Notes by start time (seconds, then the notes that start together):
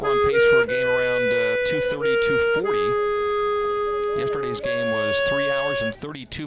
0.02 G#4
0.32 A#4
0.67 B4
1.99 A#4
2.62 G#4
4.62 C#5